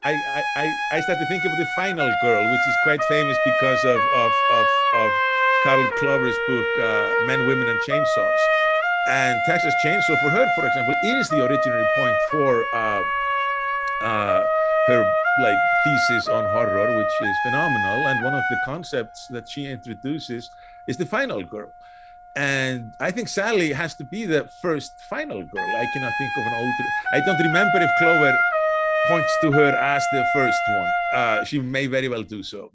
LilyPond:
\new Staff \with { instrumentName = "trumpet" } { \time 4/4 \tempo 4 = 61 gis''4 fis''4 f''4 dis''4 | cis''4 c''4 ais'2 | dis''4 f''2~ f''8 dis''8~ | dis''8 cis''2 dis''4 f''8~ |
f''8 dis''4 gis''4 fis''8 f''4~ | f''1~ | f''2 gis''4. fis''8 | f''4 dis''4 f''2 | }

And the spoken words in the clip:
I, I, I started thinking of the Final Girl, which is quite famous because of of of, of Carol Clover's book, uh, Men, Women, and Chainsaws. And Texas Chainsaw, for her, for example, is the originary point for uh, uh, her like thesis on horror, which is phenomenal. And one of the concepts that she introduces is the final girl. And I think Sally has to be the first final girl. I cannot think of an older. I don't remember if Clover points to her as the first one. Uh, she may very well do so,